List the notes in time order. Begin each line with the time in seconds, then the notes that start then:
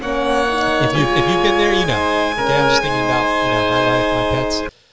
0.00 A#3 C#4 C#5 F#5
0.48 D#4
0.93 G#3 F4 G#5
1.87 D#4 C5
2.36 C#4 A#4
2.81 D#4 C5